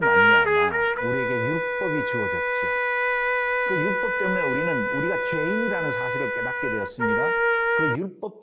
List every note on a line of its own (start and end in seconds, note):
0.01 0.45 A#4
0.45 0.70 G#4
0.71 0.95 A#4
0.96 6.94 B4
6.99 7.95 A#4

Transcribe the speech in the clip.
말미암아 우리에게 율법이 주어졌죠. 그 율법 때문에 우리는 우리가 죄인이라는 사실을 깨닫게 되었습니다. 그 율법